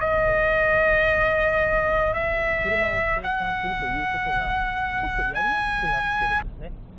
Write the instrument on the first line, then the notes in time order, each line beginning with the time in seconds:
trumpet
0.00 D#5
2.13 E5
3.23 F#5
5.34 G#5